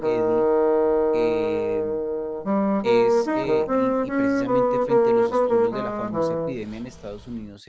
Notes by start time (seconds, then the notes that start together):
0.00 D#3
2.44 G3
2.83 A#3
3.25 D#4
3.45 D#3
3.66 C4
4.07 C#4
4.45 B3
4.88 A#3
5.30 B3
5.48 A#3
5.71 G#3
6.11 E3